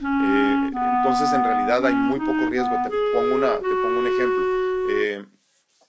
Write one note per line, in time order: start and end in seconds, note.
0.00 0.71 C#4
0.71 1.78 B3
1.78 2.14 C#4
2.16 2.52 D#4
2.52 2.88 B3
2.88 3.60 G#4
3.60 5.05 F#4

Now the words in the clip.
Eh, entonces, en realidad hay muy poco riesgo. Te pongo, una, te pongo un ejemplo. Eh,